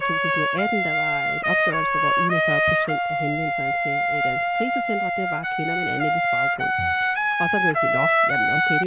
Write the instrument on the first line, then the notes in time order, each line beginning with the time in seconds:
trumpet
0.00 C#5
0.57 F5
1.43 D#5
1.72 C#5
2.29 D#5
2.88 F5
5.43 F#5
5.99 F5
6.59 F#5
7.15 G#5
7.74 E5
8.29 F#5